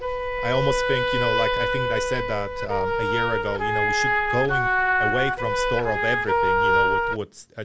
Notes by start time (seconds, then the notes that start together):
0.00 B4
2.69 A#4
3.59 G#4
4.48 F#4
5.37 B4
5.84 G#4
6.27 A#4